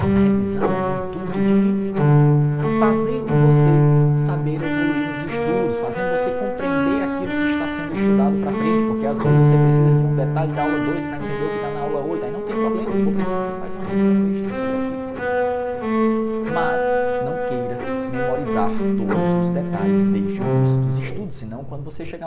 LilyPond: \new Staff \with { instrumentName = "double bass" } { \time 4/4 \tempo 4 = 91 g4 fis4 g4 d4 | a4 d2 d'4 | ais4 b4 cis'4 d'4 | g4 a4 d2 |
d'4 gis2 a8 g8 | fis4 g4 c'4 b4 | a4 b2 c'8 b8 | a8 g8 f4 g4 c4 | }